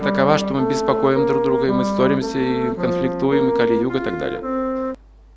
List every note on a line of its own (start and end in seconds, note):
0.00 0.55 G3
0.56 1.11 A3
1.13 1.67 A#3
1.67 2.20 G3
2.20 2.75 A3
2.76 3.29 F3
3.29 3.84 A#3
3.89 4.41 F4
4.41 4.95 C4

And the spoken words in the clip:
такова, что мы беспокоим друг друга, и мы ссоримся, и конфликтуем, и кали-юга, и так далее.